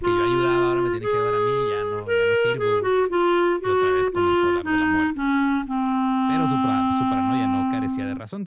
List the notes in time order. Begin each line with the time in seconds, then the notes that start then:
0.01 F4
1.00 G#4
2.06 A#4
2.57 G#4
2.81 F#4
3.09 F4
3.60 F#4
4.12 F4
4.62 D#4
5.14 C#4
5.67 C4